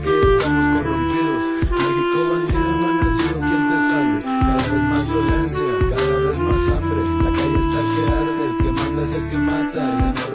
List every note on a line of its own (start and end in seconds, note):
0.03 0.43 G4
0.43 0.82 D4
0.82 1.66 E4
1.69 2.50 F4
2.50 3.35 E4
3.38 4.22 D4
4.22 4.64 C4
4.65 5.05 D4
5.05 5.47 E4
5.51 5.92 F#4
5.92 6.34 G4
6.35 6.77 F4
6.78 9.30 E4
9.30 9.72 D4
9.72 10.14 C4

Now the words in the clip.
que ya estamos corrompidos. México bandido no ha nacido quien te salve. Cada vez más violencia, cada vez más hambre. La calle está que arde, el que manda es el que mata. Ya no